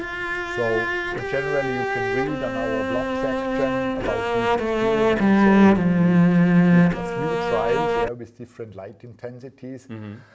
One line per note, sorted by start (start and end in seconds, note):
0.00 1.15 F4
1.18 2.27 G4
2.27 4.00 C4
4.06 4.58 A#3
4.58 5.16 A3
5.19 5.75 G3
5.75 6.91 F3
6.92 8.08 A#3